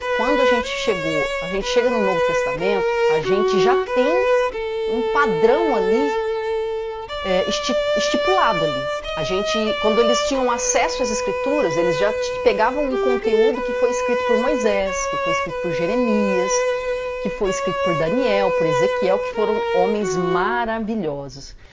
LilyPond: \new Staff \with { instrumentName = "violin" } { \time 4/4 \tempo 4 = 93 b'4 cis''4. b'4. | ais'4 fis'4 b'4 a'4~ | a'2. d''4~ | d''2 dis''4 d''4 |
b'1 | g'8 a'8 b'2 cis''4 | b'2. cis''4 | b'2 ais'4 fis'4 | }